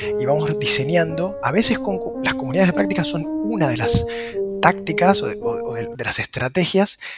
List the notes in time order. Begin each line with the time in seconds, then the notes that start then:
0.00 G#3
1.08 C#4
1.63 C4
1.89 A#3
2.14 C4
2.71 D4
3.23 D#4
3.81 A#3
4.32 G3
4.86 G#3
5.41 A#3